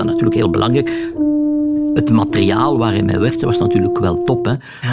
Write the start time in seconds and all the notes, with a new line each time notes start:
0.00 E4
1.15 D4
2.30 E4
3.43 F4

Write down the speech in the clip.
En natuurlijk heel belangrijk, het materiaal waarin hij werkte was natuurlijk wel top. Hè? Ja.